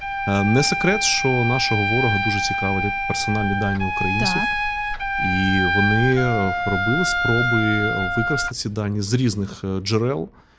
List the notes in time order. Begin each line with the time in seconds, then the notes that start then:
0.00 G5
3.79 G#5
4.99 G5
6.16 F5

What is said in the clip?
Е, не секрет, що нашого ворога дуже цікавлять персональні дані українців. Так. І вони робили спроби використати ці дані з різних джерел.